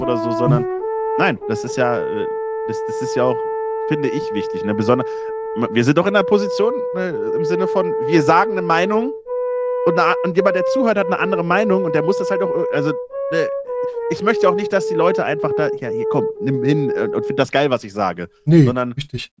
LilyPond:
\new Staff \with { instrumentName = "horn" } { \time 4/4 \tempo 4 = 110 e'4 fis'8 a'4 gis'8 a'4~ | a'1~ | a'2. b'4~ | b'4 a'2.~ |
a'4 b'2 c''4 | b'8 a'8 b'2. | cis''4 b'8 ais'8 gis'4 a'4 | gis'4 a'4 gis'2 | }